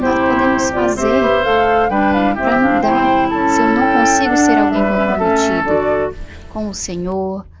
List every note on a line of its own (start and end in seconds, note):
0.00 0.94 C3
0.00 0.72 E4
0.00 0.94 G4
0.00 0.71 C5
0.72 0.96 F4
0.72 0.95 D5
0.94 1.17 C4
0.94 1.42 G4
0.94 1.90 C5
0.94 1.43 E5
1.21 1.44 B3
1.42 1.89 A3
1.42 1.89 A4
1.42 1.89 F5
1.89 2.36 G3
1.89 2.36 D4
1.89 2.34 B4
1.89 2.12 G5
2.12 2.36 F5
2.34 2.59 C4
2.34 2.83 C4
2.34 2.81 G4
2.34 2.60 E5
2.60 2.83 D4
2.60 2.82 F5
2.81 3.30 C3
2.81 4.21 E4
2.81 3.27 C5
2.81 3.29 G5
3.29 4.26 C#4
3.29 4.70 A4
3.29 3.76 A5
3.79 4.23 G5
4.21 4.91 D4
4.21 4.72 D4
4.21 4.70 F#5
4.70 5.18 G3
4.70 5.18 B4
4.70 5.63 E5
4.96 5.06 C#4
5.06 5.18 B3
5.18 5.63 A3
5.18 5.65 C#4
5.18 6.12 A4
5.63 6.10 D3
5.63 6.12 F#4
5.63 6.12 D5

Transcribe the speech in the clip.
nós podemos fazer para mudar se eu não consigo ser alguém comprometido com o Senhor,